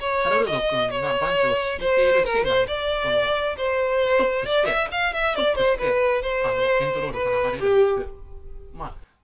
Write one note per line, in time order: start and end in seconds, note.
0.00 0.44 C#5
0.46 0.90 D#5
0.90 1.79 C#5
1.80 2.24 C5
2.24 2.44 A#4
2.44 2.66 C5
2.67 3.56 D5
3.57 4.45 C5
4.45 4.65 D5
4.65 4.87 E5
4.91 5.13 F5
5.13 5.35 E5
5.35 5.55 D5
5.55 5.77 C5
5.78 6.22 B4
6.22 7.11 C5
7.13 7.58 B4
7.59 8.04 G4